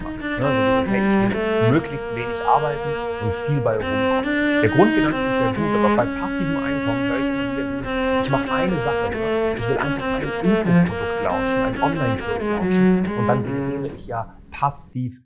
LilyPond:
\new Staff \with { instrumentName = "cello" } { \time 4/4 \tempo 4 = 138 dis'8 d'8 c'4 g4 a4 | ais1~ | ais8. c'4 d'4 dis'4 c'16~ | c'8. gis4 cis'2~ cis'16~ |
cis'2 c'4 cis'8 c'8 | ais4 a4 ais8 cis'8 c'8 ais8 | a8 f8 ais4 c'4 cis'8 c'8 | ais8 gis8 fis4 gis4 cis4 | }